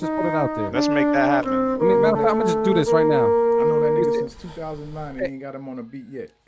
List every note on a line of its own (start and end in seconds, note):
0.00 0.71 D#4
0.73 1.43 D4
1.43 1.78 C4
1.78 2.13 A#3
2.13 2.84 A3
2.84 4.27 A#3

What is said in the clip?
just put it out there. Let's make that happen. I mean, matter of fact, I'm gonna just do this right now. I know that nigga since 2009 and ain't got him on a beat yet.